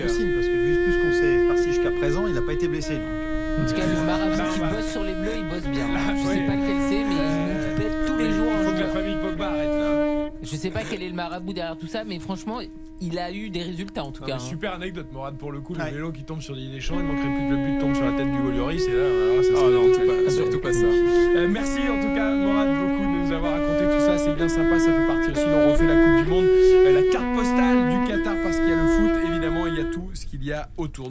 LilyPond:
\new Staff \with { instrumentName = "viola" } { \time 4/4 \tempo 4 = 64 f'2. dis'4~ | dis'2 cis'2 | dis'2 d'4 dis'4~ | dis'1~ |
dis'2 cis'2 | fis'2 f'4 cis'4~ | cis'4 d'4 e'4 d'8 e'8 | fis'4 b4 e'2 | }